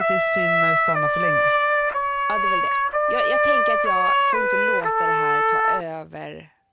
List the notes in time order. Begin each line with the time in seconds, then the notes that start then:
0.00 E5
0.94 D5
1.93 C#5
2.92 D5
3.85 C#5
4.32 B4
4.84 A4